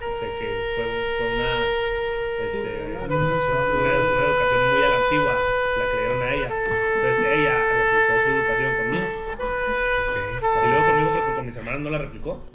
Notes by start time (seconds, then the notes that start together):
0.00 A#4
3.09 B4
6.49 A4
9.39 B4
10.42 A4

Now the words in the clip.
de que fue fue una Sí, este, una Mm, educación. una, una educación muy a la antigua la que le dieron a ella. Entonces ella replicó su educación conmigo. Ok. y luego conmigo porque con mis hermanos no la replicó.